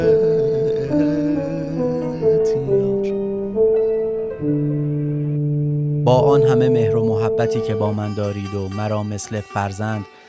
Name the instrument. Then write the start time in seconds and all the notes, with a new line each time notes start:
tuba
0.00 A3
0.90 D4
1.34 C#4
1.76 B3
2.21 A3
2.66 G3
3.54 A3
4.39 D3
6.17 A3